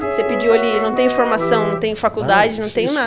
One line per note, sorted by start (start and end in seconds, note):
0.00 0.24 C#4
0.00 0.45 G#4
0.00 0.92 C#5
0.00 0.90 E5
0.26 0.48 B3
0.48 0.90 A#3
0.48 1.38 F#4
0.90 1.34 B3
0.90 1.82 B4
0.90 1.39 D#5
1.34 1.79 E3
1.34 1.84 G4
1.34 1.84 E5